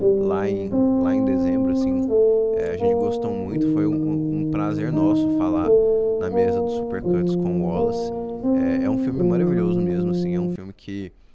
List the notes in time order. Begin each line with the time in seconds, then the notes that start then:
0.00 G3
0.71 C4
2.08 A3
2.79 A#3
3.51 D#3
4.92 D#4
5.64 A3
6.31 A#3
7.03 F3
7.73 A#3
8.42 C4
9.17 F3